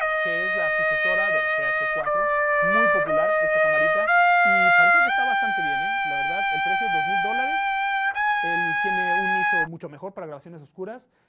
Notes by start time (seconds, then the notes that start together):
0.00 D#5
2.04 D5
3.06 D#5
4.07 F5
5.07 G5
8.14 G#5